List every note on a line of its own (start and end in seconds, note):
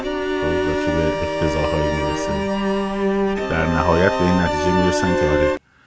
0.00 1.13 D4
0.00 0.83 F#4
0.00 3.36 D5
0.00 3.34 A#5
0.85 4.47 G4
1.13 2.25 D#3
2.26 3.37 G3
3.34 4.47 C4
3.34 4.44 D#5
3.34 5.57 A5
4.44 5.57 D4
4.44 5.57 F#4
4.44 5.00 D5
5.05 5.57 C5